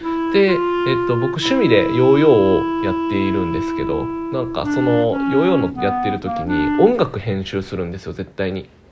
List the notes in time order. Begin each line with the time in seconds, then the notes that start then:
0.00 E4
0.44 F4
1.39 E4
4.61 D4
5.07 C#4
5.72 B3
6.23 A#3
6.44 D4